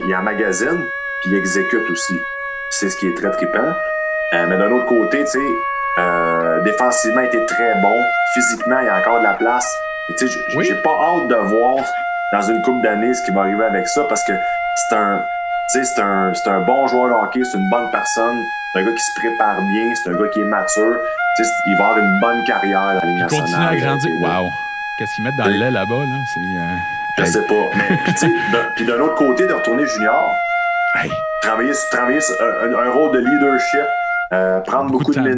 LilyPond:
\new Staff \with { instrumentName = "trumpet" } { \time 4/4 \tempo 4 = 56 cis''2. dis''4~ | dis''4 cis''4 dis''4 f''4 | dis''8 f''16 fis''16 dis''2 f''4~ | f''1~ |
f''16 fis''8 gis''2 dis''4 f''16~ | f''8. g''4 gis''2~ gis''16~ | gis''2. dis''4 | f''4 dis''2 f''4 | }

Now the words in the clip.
Il emmagasine, puis il exécute aussi. C'est ce qui est très trippant. Euh, mais d'un autre côté, tu sais, euh, défensivement, il était très bon. Physiquement, il y a encore de la place. Et tu sais, j- Oui. j'ai pas hâte de voir dans une coupe d'années ce qui va arriver avec ça parce que c'est un, c'est un, c'est un bon joueur de hockey, c'est une bonne personne, c'est un gars qui se prépare bien, c'est un gars qui est mature. Il va avoir une bonne carrière dans la Ligue Il continue à grandir. Là, Wow! Qu'est-ce qu'ils mettent dans le lait là-bas? Là? C'est. euh, Je hey. sais pas. Mais puis, d'un- puis d'un autre côté, de retourner junior, Hey, travailler, travailler un, un rôle de leadership, euh, prendre beaucoup, de minutes.